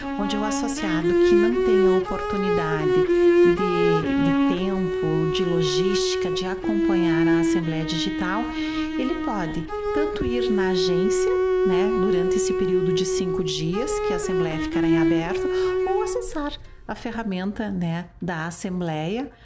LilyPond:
\new Staff \with { instrumentName = "viola" } { \time 4/4 \tempo 4 = 118 cis'4. dis'8 f'4 fis'4 | gis'4. fis'8 f'4 gis'4 | cis'4 fis'2.~ | fis'4 e'2 dis'4~ |
dis'2. gis'4 | fis'1~ | fis'2. gis'4 | fis'8 dis'8 e'4 fis'2 | }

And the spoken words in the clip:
onde o associado que não tem a oportunidade de, de tempo, de logística, de acompanhar a Assembleia Digital, ele pode tanto ir na agência né, durante esse período de cinco dias que a Assembleia ficará em aberto, ou acessar a ferramenta né, da Assembleia,